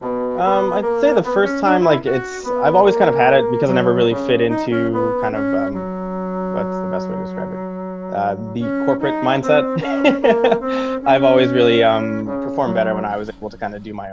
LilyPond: \new Staff \with { instrumentName = "bassoon" } { \time 4/4 \tempo 4 = 147 b,4 b4 ais4 b8 cis'8 | d'8 e'8 fis'4 b4 ais4~ | ais4 fis4 cis4 dis'8 cis'8 | b4 cis'4 fis2~ |
fis1~ | fis4 cis'4 dis'4 c'4 | cis'4 ais4 c'4 cis'4~ | cis'2 cis4 fis4 | }